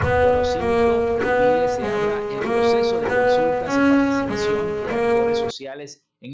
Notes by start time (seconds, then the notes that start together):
0.03 B3
0.60 A#3
1.22 B3
1.82 G#3
2.44 A#3
3.09 B3
3.66 C#4
4.28 G#3
4.90 A#3